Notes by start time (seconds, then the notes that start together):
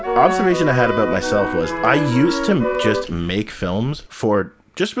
0.00 A#3 F#4 C#5 F#5
0.26 F#3
0.49 B3 B4 D#5
0.95 B2
1.19 D#4 F#4 B4
1.61 E3 E4 G#4
1.91 D4
2.09 C#4 A#4 C#5
2.57 B3 F#4 B4 D5
2.81 G4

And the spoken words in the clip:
observation I had about myself was I used to just make films for just for